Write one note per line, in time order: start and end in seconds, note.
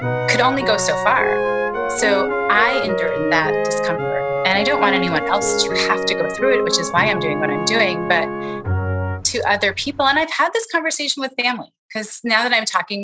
0.00 0.57 B2
0.00 0.58 D#4
0.00 0.57 B4
0.00 0.58 F#5
0.58 1.15 F#3
0.58 1.43 F#4
0.58 1.14 C#5
0.58 1.14 A#5
1.14 1.73 G#3
1.14 1.71 C5
1.14 1.71 G#5
1.44 1.99 F4
1.73 2.01 A#3
1.73 1.98 C#5
1.73 2.29 F#5
1.98 2.27 C4
1.98 2.28 D#4
1.98 2.54 G#4
2.27 2.55 C#4
2.27 2.53 F4
2.27 2.86 F5
2.53 2.83 A#3
2.53 2.67 F#4
2.53 3.42 C#5
2.72 2.86 G#4
2.84 3.12 F#3
2.84 3.43 A#4
2.84 3.97 D#5
3.15 3.42 D#3
3.42 3.98 G#3
3.42 4.53 G#4
3.42 4.00 C5
3.97 4.53 C#3
3.97 4.53 C#5
3.97 5.67 F5
4.53 4.80 C#4
4.53 6.37 C#4
4.53 5.10 G#4
4.80 5.08 C4
5.10 5.39 A#3
5.10 6.38 A#4
5.41 5.68 G#3
5.68 6.37 F#3
5.68 6.67 D#5
6.37 6.93 G#3
6.37 6.94 C4
6.37 6.95 G#4
6.69 8.65 C#5
6.95 8.64 C#3
6.95 8.65 G#3
6.95 8.66 F4
8.64 9.21 F#2
8.64 9.22 F#3
8.64 9.23 C#4
8.64 9.22 A#4